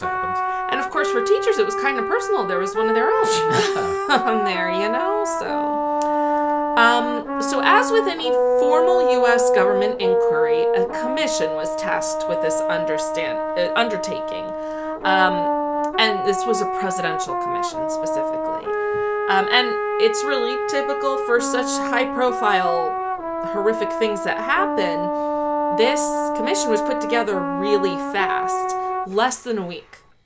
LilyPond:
\new Staff \with { instrumentName = "trombone" } { \time 4/4 \tempo 4 = 66 fis'4 g'2 a'4 | g'8 fis'8 e'4 d'2 | cis'4 b2 ais4 | dis'1~ |
dis'8 d'4 fis'4. f'8 dis'8~ | dis'8 gis'2. cis'8~ | cis'8 fis'4 e'4. d'4~ | d'2 cis'4 fis'4 | }